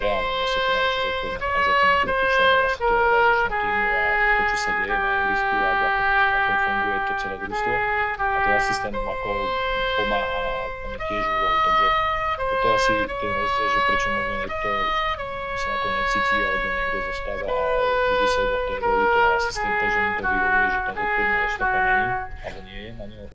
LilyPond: \new Staff \with { instrumentName = "oboe" } { \time 4/4 \tempo 4 = 86 c''2 cis''4 c''4 | ais'4 gis'2 g'4~ | g'2~ g'8. gis'4 g'16~ | g'8. c''2. dis''16~ |
dis''4.~ dis''16 c''4 cis''4~ cis''16~ | cis''8. dis''4 cis''2~ cis''16~ | cis''4 b'2 ais'4 | gis'4 fis'4 gis'4 fis'4 | }